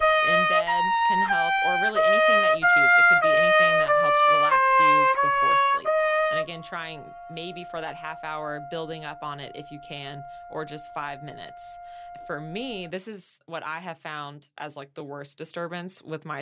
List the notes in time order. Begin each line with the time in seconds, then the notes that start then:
0.00 D#5
0.66 A#5
1.28 G5
1.94 D#5
2.62 F5
3.21 D#5
3.87 D5
4.50 C5
5.15 C#5
5.84 D#5
6.45 F5